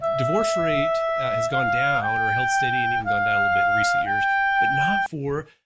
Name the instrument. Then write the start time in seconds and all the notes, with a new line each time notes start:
clarinet
0.00 E5
1.51 F5
2.01 G5
3.04 F5
4.05 G5